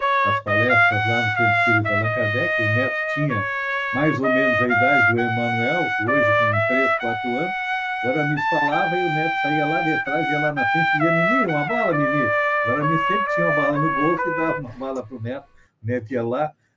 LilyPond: \new Staff \with { instrumentName = "trumpet" } { \time 4/4 \tempo 4 = 131 cis''4 dis''8 f''8 fis''4 f''4 | e''8 dis''2~ dis''8. cis''8.~ | cis''4~ cis''16 dis''4 f''4 fis''8.~ | fis''4~ fis''16 d''4 e''4 fis''8.~ |
fis''2~ fis''16 a''8. g''4~ | g''2 fis''4 g''4 | e''4 fis''8 e''8 d''2 | cis''4 d''4 cis''4 b'4 | }